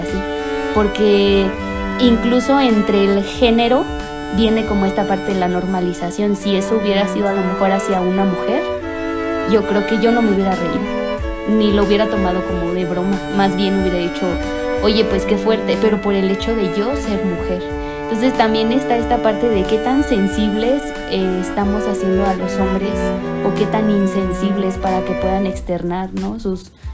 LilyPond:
<<
  \new Staff \with { instrumentName = "violin" } { \time 4/4 \tempo 4 = 75 fis''2 e''2 | fis''1 | d''4 e''4 d''4 e''4 | fis''4 e''8 d''8 cis''2 |
fis''2. e''4~ | e''2 fis''2~ | fis''1 | e''8 d''8 cis''2 d''4 | }
  \new Staff \with { instrumentName = "violin" } { \time 4/4 a'4 b'2 a'4~ | a'1 | b'2. a'4~ | a'4 b'4 a'2~ |
a'2 b'2 | a'1~ | a'2. d''8 cis''8 | b'8 a'8 g'4 fis'2 | }
  \new Staff \with { instrumentName = "viola" } { \time 4/4 d'2. cis'4 | d'1~ | d'4 g'4 fis'4 e'4 | d'8 cis'8 b4 e'2 |
d'1 | cis'2 d'2~ | d'2~ d'8 e'8 fis'4 | b2~ b8 ais8 b4 | }
  \new Staff \with { instrumentName = "cello" } { \time 4/4 d'8 cis'8 b8 a8 g4 a4 | d1 | g8 fis8 g8 a8 b4 cis'4 | d'4 gis4 a2 |
d4 d'8 cis'8 b8 a8 g4 | a2 d2~ | d4 d'4. cis'8 b8 a8 | g8 fis8 e4 fis4 b,4 | }
>>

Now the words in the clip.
así. Porque incluso entre el género viene como esta parte de la normalización. Si eso hubiera sido a lo mejor hacia una mujer, yo creo que yo no me hubiera reído, ni lo hubiera tomado como de broma, más bien hubiera dicho, oye, pues qué fuerte, pero por el hecho de yo ser mujer. Entonces también está esta parte de qué tan sensibles eh, estamos haciendo a los hombres o qué tan insensibles para que puedan externar ¿no? sus,